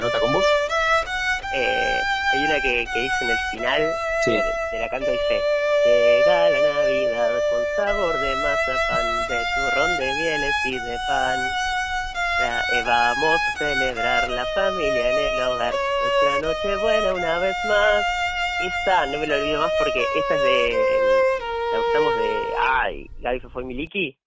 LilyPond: \new Staff \with { instrumentName = "violin" } { \time 4/4 \tempo 4 = 84 d''4 e''8 fis''8 g''2 | fis''4 e''2 d''4~ | d''2. e''4~ | e''4 f''4 gis''4 fis''4~ |
fis''4 f''8 fis''8 gis''4 fis''8 f''8 | dis''2 cis''4 dis''4 | f''2. dis''4 | cis''4 c''4 ais'2 | }